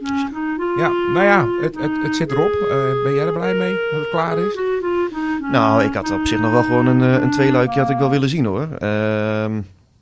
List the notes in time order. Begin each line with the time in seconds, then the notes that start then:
0.00 C#4
0.31 D#4
0.57 F4
1.72 D#4
2.26 G#4
3.39 A#4
4.26 G#4
4.54 F#4
4.80 F4
5.10 D#4
5.39 C#4
6.01 D#4
7.10 D4
7.63 A#3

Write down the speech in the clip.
Ja, nou ja, het, het, het zit erop. Eh, ben jij er blij mee dat het klaar is? Nou, ik had op zich nog wel gewoon een, eh, een tweeluikje had ik wel willen zien hoor. Ehm,